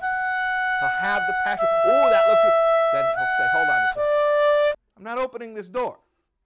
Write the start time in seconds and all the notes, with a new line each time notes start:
0.00 F#5
1.57 E5
3.15 F#5
3.95 D5